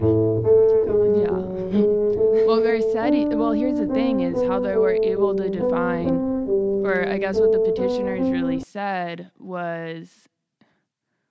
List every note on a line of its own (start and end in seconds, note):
0.00 0.43 A2
0.43 0.86 A3
0.87 1.29 G#3
1.29 1.72 F#3
1.73 2.16 G#3
2.16 3.01 A3
3.01 3.88 D4
3.89 4.32 C4
4.33 4.72 B3
4.72 5.15 A3
5.15 5.58 G3
5.59 6.02 B3
6.03 6.46 C4
6.46 7.32 G3
7.33 7.76 A3
7.77 8.17 B3
8.17 8.61 C4